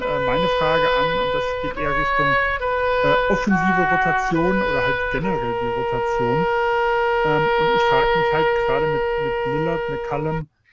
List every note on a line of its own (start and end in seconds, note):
0.00 1.74 B4
1.75 2.60 C#5
2.60 3.47 B4
3.49 4.34 F#4
4.34 5.21 B4
5.22 10.42 A#4